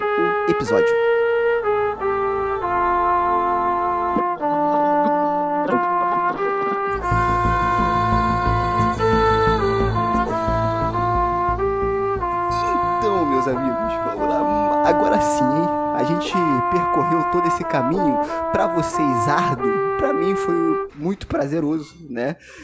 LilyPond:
\new Staff \with { instrumentName = "trombone" } { \time 4/4 \tempo 4 = 92 gis'4 ais'4. gis'8 g'4 | f'2~ f'8. d'4~ d'16~ | d'8. f'4 g'4 f'4~ f'16~ | f'4.~ f'16 a'4 g'8 f'8 e'16~ |
e'8. f'4 g'4 f'4~ f'16~ | f'8. e'4 d'2~ d'16~ | d'4 f'2 e'8 d'8 | e'4 f'4 g'2 | }